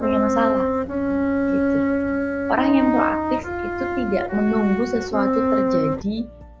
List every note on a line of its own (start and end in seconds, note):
0.00 0.86 C4
0.87 2.56 C#4
2.56 3.42 D#4
3.42 4.28 F4
4.28 5.11 F#4
5.11 5.96 C4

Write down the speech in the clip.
punya masalah. Gitu. Orang yang proaktif itu tidak menunggu sesuatu terjadi